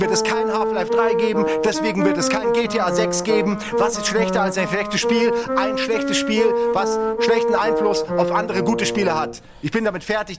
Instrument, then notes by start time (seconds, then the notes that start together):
bassoon
0.00 A3
0.87 A#3
1.31 D#3
1.72 D#4
1.97 D4
2.18 C4
2.42 A#3
2.63 G#3
2.85 F3
3.26 D#3
3.48 G#3
3.70 A#3
3.93 G#3
4.16 F#3
4.55 G#3
5.01 A#3
5.46 C4
5.91 C#4
6.35 A#3
6.76 A3
7.16 A#3
7.63 D#3
8.07 F3
8.48 A#2